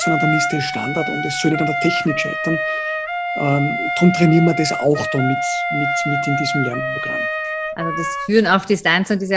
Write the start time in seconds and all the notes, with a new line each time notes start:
0.00 F5
0.50 F#5
1.53 F5
2.07 D#5
3.07 F5
4.93 D#5
5.18 F5
6.72 D#5
7.78 C#5